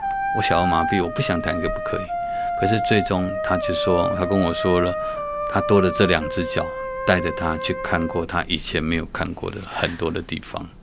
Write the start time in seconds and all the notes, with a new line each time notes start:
0.00 G5
1.02 D#5
2.06 F5
3.12 D#5
3.62 D5
4.13 D#5
5.15 D5
6.20 C5